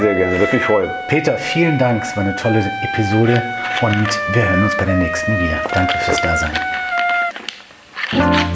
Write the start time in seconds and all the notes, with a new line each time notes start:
0.00 E5
0.82 F#5
2.43 G5
3.25 F#5
4.04 D5
4.86 D#5
5.68 F5
6.52 F#5
6.91 F5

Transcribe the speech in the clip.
Sehr, sehr gerne. Würde mich freuen. Peter, vielen Dank. Es war eine tolle Episode und wir hören uns bei der nächsten wieder. Danke fürs Dasein.